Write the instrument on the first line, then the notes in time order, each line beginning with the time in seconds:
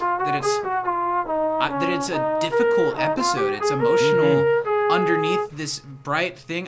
trombone
0.00 F4
0.19 F#4
0.42 G#4
0.63 F#4
0.84 F4
1.26 D#4
1.68 C#4
2.13 D#4
2.50 A#4
2.96 D#4
3.18 F4
3.36 G4
3.60 G#4
3.79 A#4
4.64 G#4